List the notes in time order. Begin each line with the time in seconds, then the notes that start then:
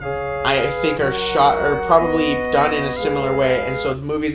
0.00 C#3 G#4 C#5 F5
0.52 B4
0.99 F#3 F#4 A#4 F#5
1.98 B3 B4 D#5
2.95 G#3 G#4 F5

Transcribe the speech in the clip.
i think are shot or probably done in a similar way and so the movies